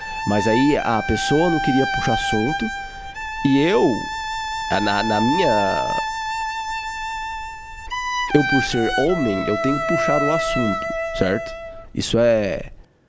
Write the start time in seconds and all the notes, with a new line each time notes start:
0.00 A5
0.78 G5
3.14 A5
7.90 B5
8.29 G5
8.71 F#5
9.08 E5